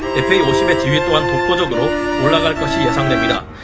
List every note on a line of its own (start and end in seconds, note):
0.00 0.86 E4
0.00 0.85 G4
0.00 1.70 C5
0.00 0.85 A#5
0.85 1.70 F4
0.85 2.56 F4
0.85 1.70 A5
1.70 2.54 D4
1.70 2.55 D5
1.70 2.55 A#5
2.54 3.38 C#4
2.54 3.38 E4
2.54 3.38 E5
2.54 2.97 A5
2.97 3.38 G5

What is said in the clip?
FA-50의 지위 또한 독보적으로 올라갈 것이 예상됩니다.